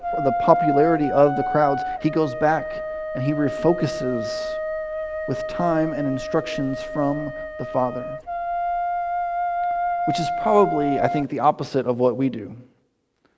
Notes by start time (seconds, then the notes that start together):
0.00 F5
0.97 F#5
1.96 D#5
8.25 F5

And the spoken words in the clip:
the popularity of the crowds, he goes back and he refocuses with time and instructions from the Father. Which is probably, I think, the opposite of what we do.